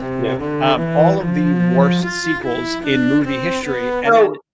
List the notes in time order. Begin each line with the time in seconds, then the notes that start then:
0.00 C3
0.39 D3
0.77 E3
1.22 F3
2.02 F4
2.43 E4
2.83 D4
3.24 C4
3.65 B3